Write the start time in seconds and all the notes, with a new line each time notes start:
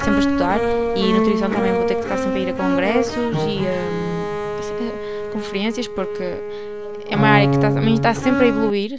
0.00 C#4
0.50 A#3
1.00 A3
1.54 A#3
2.07 C4
2.58 C#4
2.83 A#3
3.09 D#4
3.32 D#3
3.59 G#3
7.14 C#3
8.21 C#4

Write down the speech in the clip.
sempre a estudar. E nutrição também vou ter que estar sempre a ir a congressos e um, a, a conferências porque é uma área que está, está sempre a evoluir,